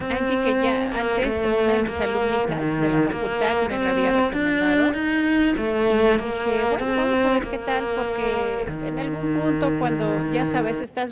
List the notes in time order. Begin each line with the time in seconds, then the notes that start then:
0.00 C4
0.91 A#3
1.24 A3
1.87 A#3
2.48 D#3
3.12 A#3
3.70 C4
4.32 D4
4.93 D#4
5.57 A3
6.19 A#3
6.79 C4
7.43 A#3
8.67 D#3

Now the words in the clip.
Angie, que ya antes una de mis alumnitas de la facultad me la había recomendado. Y dije, bueno, vamos a ver qué tal, porque en algún punto cuando ya sabes, estás